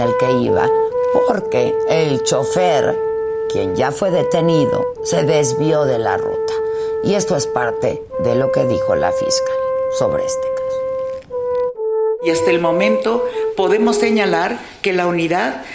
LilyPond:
\new Staff \with { instrumentName = "horn" } { \time 4/4 \tempo 4 = 133 b'4 a'4 b'4 a'4~ | a'1~ | a'4 b'2 a'4~ | a'1~ |
a'2 c''2~ | c''1~ | c''4 b'4 a'4 b'4 | c''4 b'8 a'8 gis'2 | }